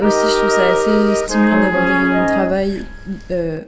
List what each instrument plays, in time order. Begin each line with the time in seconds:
0.00 bassoon D#3, clarinet G4, oboe A#4, flute D#5
1.27 bassoon G#3, clarinet D#4, oboe G#4, flute C5
1.50 bassoon F#3
1.70 bassoon F3, clarinet C#4, flute C#5
1.96 bassoon C#3
2.11 bassoon G#2, flute D#5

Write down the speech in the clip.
aussi, je trouve ça assez stimulant d'avoir des réunions de travail euh,